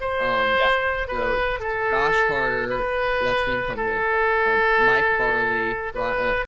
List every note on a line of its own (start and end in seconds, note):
0.00 1.07 C5
1.07 1.59 B4
1.59 2.68 A4
2.69 3.76 B4
3.76 5.92 A4
5.94 6.45 B4